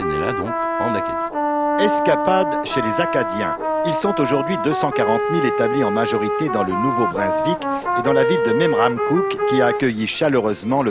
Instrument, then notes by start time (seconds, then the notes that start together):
trombone
0.00 G4
0.45 E4
1.32 D4
2.69 E4
3.59 D#4
4.03 E4
4.70 F#4
4.91 G#4
6.47 F#4
6.69 F4
7.16 D#4
7.60 C#4
7.85 F4
8.04 A#4
8.96 G#4
9.14 G4
9.37 G#4